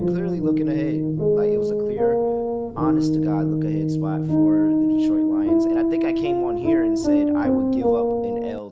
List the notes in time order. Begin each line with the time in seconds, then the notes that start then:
0.00 F3
0.39 D#3
1.19 G#3
1.97 A#3
2.77 D#3
4.28 D#4
5.46 E4
6.23 F4
6.64 E4
7.03 D4
7.43 C4
7.81 A#3